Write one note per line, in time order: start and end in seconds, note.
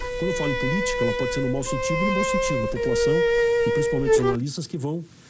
0.00 1.64 B4
1.65 2.74 C5
2.75 4.05 A#4
4.05 4.19 A4
4.21 4.35 G4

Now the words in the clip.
quando eu falo em política, ela pode ser no mau sentido e no bom sentido, da população e principalmente os analistas que vão